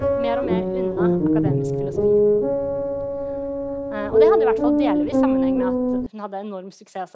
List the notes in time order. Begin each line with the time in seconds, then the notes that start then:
0.00 C#4
0.48 F#3
0.97 F3
1.19 D#3
1.44 C#3
1.96 G#3
2.40 C#4
4.11 A3
4.58 D4
5.11 C4
5.55 B3